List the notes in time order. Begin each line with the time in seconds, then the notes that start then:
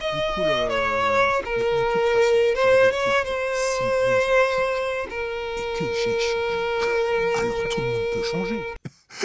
0.00 D#5
0.69 C#5
1.45 A#4
2.55 C5
2.91 C#5
3.24 C5
5.09 A#4